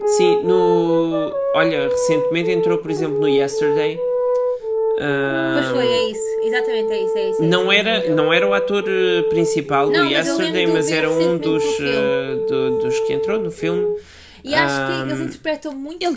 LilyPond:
\new Staff \with { instrumentName = "horn" } { \time 4/4 \tempo 4 = 137 gis'4 a'4 b'8 d''8 cis''4 | b'4. a'4 gis'16 fis'16 gis'4 | a'4 b'4. a'4 gis'8 | e'4 b'4 a'2~ |
a'2 b'2 | a'2 gis'4 e'4 | a'4 b'4 a'4 b'4 | a'2. gis'4 | }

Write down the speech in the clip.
Sim, no. Olha, recentemente entrou, por exemplo, no Yesterday. Pois Ahm, foi, é isso. Exatamente, é isso. É isso é Não isso, era, não era o ator eh, principal Não, do mas Yesterday, mas era um dos, eh, do- dos que entrou no filme. E acho que eles interpretam muito Ele bem.